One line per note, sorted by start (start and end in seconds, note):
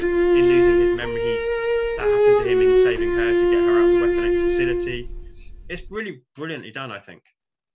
0.00 0.98 F4
1.01 2.00 A#4
2.00 2.44 G#4
2.44 2.93 F#4
2.96 4.93 F4